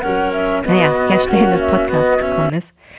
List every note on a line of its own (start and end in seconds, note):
0.00 0.63 F#3
0.00 0.64 C#4
0.00 0.63 A#4
0.00 0.31 F#5
0.31 0.62 E5
0.63 1.25 B3
0.63 1.27 B3
0.63 2.50 F#4
0.63 1.26 D#5
1.26 1.90 A#3
1.26 1.88 C#4
1.26 1.57 F#5
1.59 1.90 E5
1.88 2.19 B3
1.88 2.50 B3
1.88 2.21 D#5
2.21 2.50 C#4
2.21 2.50 E5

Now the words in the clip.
naja, Herstellen des Podcasts gekommen ist.